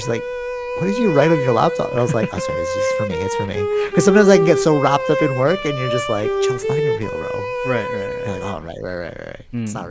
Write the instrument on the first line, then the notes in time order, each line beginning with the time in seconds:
violin
0.00 B4
2.35 C5
3.09 A#4
3.53 G#4
3.91 G4
4.67 C5
5.47 D5
6.22 G4
6.61 A4
7.01 B4